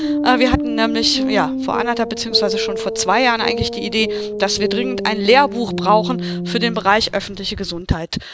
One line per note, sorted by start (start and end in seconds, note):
0.00 1.13 D4
1.13 1.69 C4
1.70 2.27 A#3
2.28 3.39 A3
3.39 3.96 A#3
3.99 4.55 G#3
4.55 5.67 G3
5.67 6.80 F3